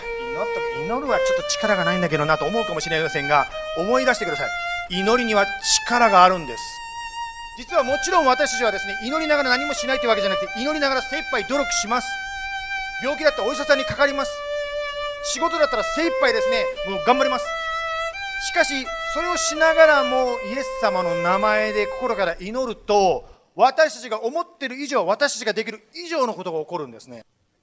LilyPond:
\new Staff \with { instrumentName = "violin" } { \time 4/4 \tempo 4 = 86 ais'4. c''8 d''4 dis''4 | g''4 dis''4 f''4 g''4 | a''4 ais''2 g''4~ | g''4 f''4 d''4 g''4~ |
g''8 f''8 g''2 dis''4 | d''2 e''4 c''4 | d''4 e''4 g''4 e''4 | d''4 c''2. | }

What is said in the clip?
祈っとく、祈るはちょっと力がないんだけどなと思うかもしれませんが、思い出してください。祈りには力があるんです。実はもちろん私たちはですね、祈りながら何もしないというわけじゃなくて、祈りながら精一杯努力します。病気だったらお医者さんにかかります。仕事だったら精一杯ですね、もう頑張ります。しかし、それをしながらもイエス様の名前で心から祈ると、私たちが思ってる以上、私たちができる以上のことが起こるんですね。